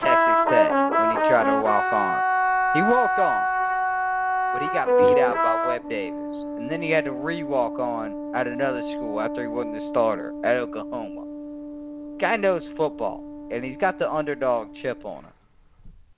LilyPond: \new Staff \with { instrumentName = "trombone" } { \time 4/4 \tempo 4 = 127 e'4 dis'8 cis'8 e'8 dis'8 cis'8 fis'8~ | fis'1~ | fis'2~ fis'16 b4 e'8.~ | e'16 d'2.~ d'8.~ |
d'1~ | d'1~ | d'1~ | d'1 | }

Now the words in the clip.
Texas Tech when he tried to walk on. He walked on, but he got beat out by Webb Davis. And then he had to re-walk on at another school after he wasn't the starter at Oklahoma. Guy knows football, and he's got the underdog chip on him.